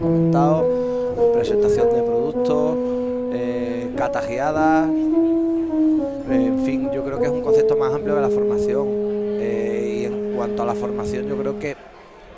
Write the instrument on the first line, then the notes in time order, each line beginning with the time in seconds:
tuba
0.00 E3
0.57 B3
1.17 A#3
1.47 G#3
1.76 A#3
2.33 B3
3.94 C#4
4.55 D#4
5.11 E4
5.68 D#4
5.97 C#4
6.28 C4
6.82 C#4
7.16 B3
7.44 A3
8.01 G#3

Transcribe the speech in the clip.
comentado, presentación de productos, eh, catagiadas, en fin, yo creo que es un concepto más amplio que la formación. Eh, y en cuanto a la formación, yo creo que,